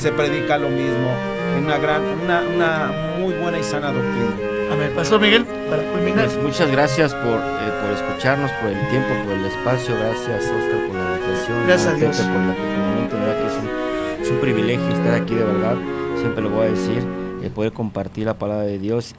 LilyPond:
<<
  \new Staff \with { instrumentName = "clarinet" } { \time 4/4 \tempo 4 = 110 ais'8 c''8 d''2 dis''4 | d''4 dis''4 c''4 ais'4 | c''4 cis''4 dis''2~ | dis''4 f''2 g''4 |
gis''4 ais''4 gis''8 ais''16 gis''4~ gis''16 | fis''8 gis''4. fis''4 dis''4 | e''4 dis''4 b'4 cis''8 b'8 | a'4 gis'8 ais'8 fis'2 | }
  \new Staff \with { instrumentName = "violin" } { \time 4/4 f'4 ais'2.~ | ais'2 gis'4 ais'4 | gis'4. g'8 gis'2 | c''4 cis''2. |
c''4 dis''2 gis'4 | cis''8 dis''8 cis''8 b'8 ais'2 | gis'4 fis'4 gis'4 cis'4 | fis'4 f'4 cis'2 | }
  \new Staff \with { instrumentName = "viola" } { \time 4/4 d'8 dis'8 f'4 g'8 gis'8 g'4 | f'4 dis'2.~ | dis'4 cis'4 c'2 | gis'2. ais'4 |
dis'4 fis'2 f'4 | fis'4 f'4 cis'4 dis'8 cis'8 | b8 cis'8 dis'4 f'8 fis'8 gis'4 | cis'2 ais2 | }
  \new Staff \with { instrumentName = "cello" } { \time 4/4 ais,4 ais8 a8 g8 f8 dis8 g8 | ais8 gis8 g8 dis8 gis4 g4 | gis4 ais4 gis2~ | gis4 cis'4 c'4 ais4 |
gis4 dis'8 cis'8 b2 | ais8 b8 cis'4 fis4 g4 | gis8 ais8 b8 ais8 gis8 fis8 f4 | fis4 cis4 fis2 | }
>>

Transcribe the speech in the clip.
se predica lo mismo, en una, gran, una, una muy buena y sana doctrina. Amén. Pastor Miguel, para culminar. Pues muchas gracias por, eh, por escucharnos, por el tiempo, por el espacio. Gracias, Oscar, por la invitación. Gracias a Dios. Pepe, por el acompañamiento. De verdad que es un, es un privilegio estar aquí, de verdad. Siempre lo voy a decir, eh, poder compartir la palabra de Dios.